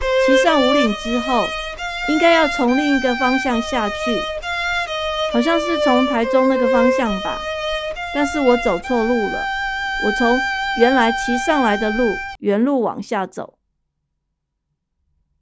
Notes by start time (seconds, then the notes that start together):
0.01 C5
0.45 D5
0.87 D#5
1.78 F5
2.68 G5
3.50 D#5
4.42 F5
4.86 D#5
5.30 D5
6.22 C5
7.05 D#5
7.95 F5
8.82 G5